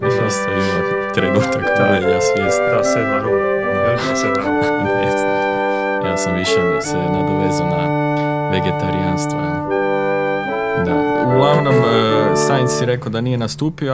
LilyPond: <<
  \new Staff \with { instrumentName = "trumpet" } { \time 4/4 \tempo 4 = 149 d''2. e''8 f''8 | g''4 f''2 e''4 | d''2 e''4 fis''4 | g''2. e''4~ |
e''4 fis''2.~ | fis''1 | g''2. fis''4 | e''2 d''2 | }
  \new Staff \with { instrumentName = "horn" } { \time 4/4 b'2. c''4 | d''4 c''4 d''4. c''8 | b'8 c''8 d''4 c''8 b'8 a'4 | b'1 |
a'1~ | a'1 | b'2 a'2 | b'4 a'8 g'8 fis'2 | }
  \new Staff \with { instrumentName = "trombone" } { \time 4/4 g'1~ | g'4 a'4 g'2~ | g'2. d'4~ | d'1 |
cis'4 d'2.~ | d'1~ | d'2 e'4 d'4~ | d'4 cis'4 a2 | }
  \new Staff \with { instrumentName = "tuba" } { \time 4/4 g2. c'4 | b4 a4 b4 c'4 | g4 b4 c'4 d'4 | g1 |
a4 d2.~ | d1 | g2 cis'4 d'4 | g4 a4 d2 | }
>>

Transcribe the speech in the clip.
Da. isto imao trenutak gubljenja svijesti. Ta sedma runda. Da. Je li bila sedma runda? Ne znam. Ja sam više se nadovezao na vegetarijanstvo, jel? Da, uglavnom uh, Sainz si rekao da nije nastupio,